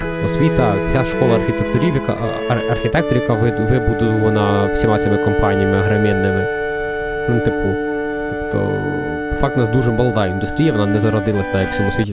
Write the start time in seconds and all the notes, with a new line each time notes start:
0.00 E3 E4 G#4 B4
1.09 F#3 A4
1.43 G#3 B4
2.20 A3 A4 C#5
2.91 D3 D4 D5
3.30 F#5
10.62 D4
11.33 B3 B4 G5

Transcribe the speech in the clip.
освіта, вся школа архітекторів, яка, ар- архітекторів, яка вибудована всіма цими компаніями агромінними. Ну, типу. Тобто, по факту, у нас дуже молода індустрія, вона не зародилась так, як в всьому світі